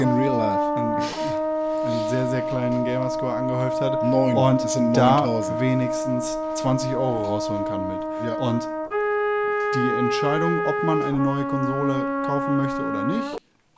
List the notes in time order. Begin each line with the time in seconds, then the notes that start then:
0.00 D4
1.14 D#4
8.90 G#4
11.15 C#4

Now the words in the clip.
in real life. einen, einen sehr, sehr kleinen Gamerscore angehäuft hat. Neun. Und Das sind da 9000. wenigstens 20 Euro rausholen kann mit. Ja. Und die Entscheidung, ob man eine neue Konsole kaufen möchte oder nicht,